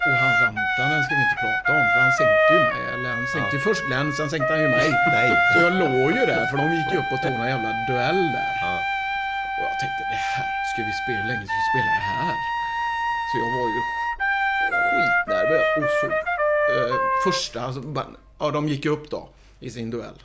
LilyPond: \new Staff \with { instrumentName = "trumpet" } { \time 4/4 \tempo 4 = 110 f''4 fis''4 gis''8 fis''8 f''4 | dis''4 cis''2. | dis''4 f''4. fis''4. | g''1~ |
g''1~ | g''4 a''4 ais''2~ | ais''2 g''4 f''4 | dis''4 d''8 dis''16 f''16 d''4 c''4 | }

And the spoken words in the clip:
Och han Rantanen ska vi inte prata om, för han sänkte ju mig. Eller han sänkte ju först Glenn, sen sänkte han ju mig. Nej. Så jag låg ju där, för de gick ju upp och tog någon jävla duell där. Ja. Och jag tänkte, det här, ska vi spela, hur länge ska vi spela det här? Så jag var ju skitnervös. Och så, eh, första, alltså, ja de gick upp då i sin duell.